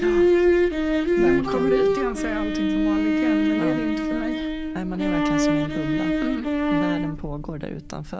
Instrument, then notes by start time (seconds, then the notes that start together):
viola
0.00 F4
0.70 D#4
1.06 F4
1.44 G4
2.14 D#4
4.98 D4
5.69 D#4
6.44 D4